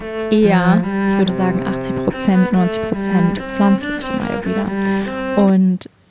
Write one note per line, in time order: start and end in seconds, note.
0.00 0.42 A3
0.43 0.83 F3
0.83 1.26 G3
1.27 2.11 C3
2.12 2.32 C4
2.32 2.53 B3
2.54 2.93 A3
2.93 3.36 G3
3.38 3.81 C4
3.81 4.01 D4
4.01 4.21 C4
4.21 4.42 A#3
4.44 4.66 A3
4.66 5.05 G3
5.05 5.47 C4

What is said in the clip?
eher, ich würde sagen, 80 Prozent, 90 Prozent pflanzlich im Ayurveda. Und